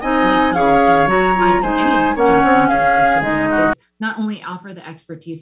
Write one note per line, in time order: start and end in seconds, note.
0.00 0.55 C4
0.00 0.54 D#4
0.00 0.54 D#5
0.00 0.54 G#5
0.54 1.06 C#4
0.54 1.07 G#4
0.54 1.61 C#5
0.54 1.07 F5
1.06 1.60 F#3
1.06 1.34 F#4
1.06 1.62 A#5
1.36 1.62 F4
1.61 2.15 G#3
1.61 2.15 D#4
1.61 2.15 C5
1.61 2.16 G#5
2.15 2.42 A#3
2.15 3.21 C#4
2.15 2.68 C#5
2.15 2.68 F#5
2.43 2.69 C4
2.68 3.20 C#4
2.68 3.48 G#4
2.68 3.21 F5
3.20 3.73 G#3
3.20 3.73 D#4
3.20 3.73 D#5
3.50 3.73 F#4